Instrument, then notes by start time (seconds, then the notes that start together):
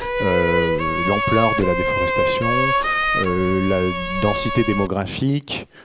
viola
0.00 B4
0.79 C#5
1.62 C5
2.42 C#5
2.83 D#5
3.24 C#5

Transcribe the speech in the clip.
euh, l'ampleur de la déforestation, la densité démographique,